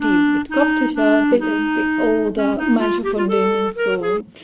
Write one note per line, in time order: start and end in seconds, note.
0.00 0.45 D4
0.49 0.93 D#4
0.93 1.37 D4
1.37 2.31 D#4
2.35 2.57 C#4
2.57 2.77 D#4
2.77 3.01 F4
3.02 3.14 G4
3.16 3.27 F4
3.27 3.74 A4
3.75 3.99 A#4
4.00 4.21 G#4